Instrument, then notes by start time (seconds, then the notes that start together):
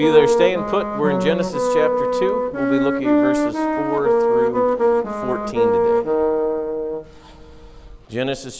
bassoon
0.00 A#3
0.54 G#3
1.02 F#3
1.51 B3
2.52 C#4
3.02 D4
3.52 D#4
4.03 A#3
4.51 B3
4.78 A#3
5.03 G#3
5.53 A#3
6.04 D#3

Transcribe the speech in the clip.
you that are staying put, we're in Genesis chapter 2. We'll be looking at verses 4 through 14 today. Genesis